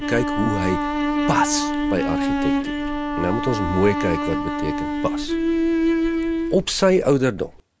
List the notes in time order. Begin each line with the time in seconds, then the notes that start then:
0.00 D4
1.97 C#4
2.63 D4
5.27 E4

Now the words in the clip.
kyk hoe hy pas by argitektuur. Nou moet ons mooi kyk wat beteken pas. Op sy ouderdom